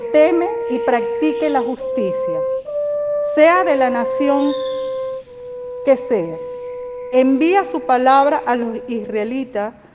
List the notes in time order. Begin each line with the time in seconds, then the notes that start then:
0.00 A#4
1.77 C5
2.64 D5
3.51 C5
5.25 B4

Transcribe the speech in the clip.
teme y practique la justicia, sea de la nación que sea. Envía su palabra a los israelitas